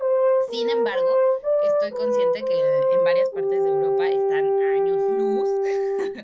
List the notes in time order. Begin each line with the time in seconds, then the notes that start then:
0.00 C5
0.48 A#4
0.92 C5
1.42 D5
1.91 B4
2.39 C5
3.32 G4